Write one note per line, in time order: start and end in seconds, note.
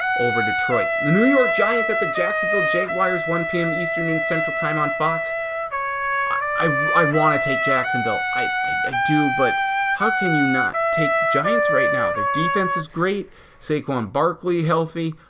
0.00 0.71 F#5
0.71 2.14 E5
2.14 2.85 D#5
2.87 5.71 E5
5.71 6.40 C#5
6.40 7.12 D5
7.13 7.83 E5
7.83 8.91 F#5
8.92 9.99 G5
10.00 10.71 F#5
10.73 11.43 E5
11.43 12.14 D5
12.14 12.86 C#5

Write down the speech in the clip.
over Detroit. The New York Giants at the Jacksonville Jaguars, 1 p.m. Eastern Noon Central Time on Fox. I, I, I want to take Jacksonville. I, I, I do, but how can you not take the Giants right now? Their defense is great. Saquon Barkley healthy.